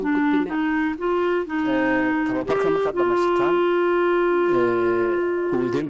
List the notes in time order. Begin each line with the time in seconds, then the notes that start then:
0.00 D4
0.46 D#4
0.98 F4
1.45 D#4
2.44 G4
2.93 F4